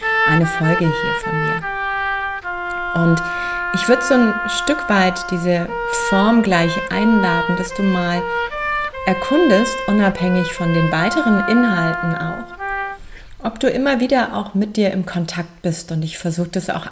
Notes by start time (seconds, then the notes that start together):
0.01 A4
0.42 G4
0.62 A4
0.82 A#4
1.21 A4
1.61 G4
2.42 F4
5.68 A#4
6.50 C5
6.91 A#4
7.69 C5
8.13 A#4
8.50 D5
8.92 C5
10.15 B4
10.54 C5
10.96 F4
12.57 G4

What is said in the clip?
eine Folge hier von mir. Und ich würde so ein Stück weit diese Form gleich einladen, dass du mal erkundest, unabhängig von den weiteren Inhalten auch, ob du immer wieder auch mit dir im Kontakt bist und ich versuche das auch